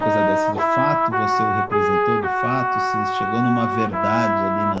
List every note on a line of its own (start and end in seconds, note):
0.00 0.56 D#4
0.58 1.12 E4
1.12 1.68 F#4
1.71 2.23 G#4
2.23 3.91 F#4
3.92 4.76 E4